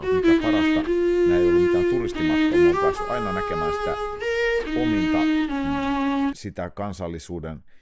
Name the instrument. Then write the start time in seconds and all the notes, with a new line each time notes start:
viola
0.02 F#4
0.23 E4
0.40 D#4
0.86 F4
2.15 D#4
2.53 F4
2.73 G4
2.95 G#4
4.21 A#4
4.66 D#4
5.48 C#4